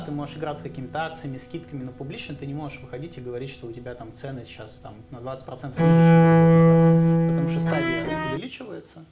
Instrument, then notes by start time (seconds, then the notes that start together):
double bass
0.00 B3
5.78 E3
7.72 E4
8.06 D#4